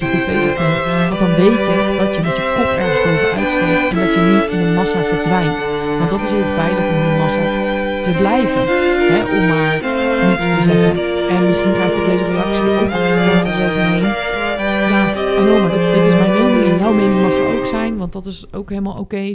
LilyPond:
<<
  \new Staff \with { instrumentName = "violin" } { \time 4/4 \tempo 4 = 107 g''4 e''4 d''2 | e''4 fis''4 g''4 e''4 | fis''2. g''4~ | g''2.~ g''8 f''8~ |
f''8 g''4 f''4. dis''8 d''8~ | d''2 dis''4 f''4 | g''4 f''4 g''4 dis''4 | d''2 c''2 | }
  \new Staff \with { instrumentName = "violin" } { \time 4/4 c''2 b'2 | c''2 b'4 a'4~ | a'2. b'4~ | b'2~ b'8 c''4. |
ais'4. c''4 ais'8 a'8 ais'8~ | ais'2. c''8 d''8 | dis''4 d''2~ d''8 c''8~ | c''4 b'4 g'2 | }
  \new Staff \with { instrumentName = "viola" } { \time 4/4 e'8 f'8 g'2.~ | g'4 a'4 d'4 e'4 | d'1~ | d'2~ d'8 dis'4 f'8~ |
f'8 dis'4 c'4 f'4.~ | f'2 g'4 gis'4 | ais'2 b'4 g'4 | gis'4 g'8 f'8 dis'2 | }
  \new Staff \with { instrumentName = "cello" } { \time 4/4 c8 d8 e8 f8 g2 | c'4 b8 a8 b4 cis'4 | d'2 d4 g4~ | g2~ g8 c'4 d'8~ |
d'8 dis'4 a4 f4 ais8~ | ais8 gis4. g4 f4 | dis4 ais8 gis8 g4 c'4 | f4 g4 c2 | }
>>